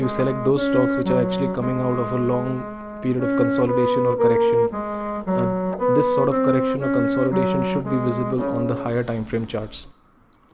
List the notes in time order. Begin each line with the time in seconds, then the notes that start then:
0.00 G#3
0.55 C#4
1.04 F#3
1.60 G#3
3.17 C#4
3.65 B3
4.17 A#3
4.71 G#3
5.25 F#3
5.78 B3
6.29 C4
6.78 C#4
7.31 F#3
7.83 G#3
8.37 C#3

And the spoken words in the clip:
you select those stocks which are actually coming out of a long period of consolidation or correction. Uh, this sort of correction or consolidation should be visible on the higher time frame charts.